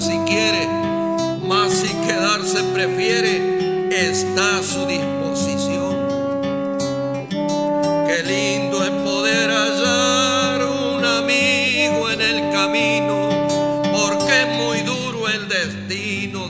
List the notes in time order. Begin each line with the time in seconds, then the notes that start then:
0.01 E4
1.40 F#4
1.88 E4
2.34 F#4
4.68 C#4
7.27 D4
8.19 C#4
11.71 D4
12.07 C#4
12.20 D4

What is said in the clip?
si quiere. Más si quedarse prefiere, está a su disposición. Qué lindo es poder hallar un amigo en el camino, porque es muy duro el destino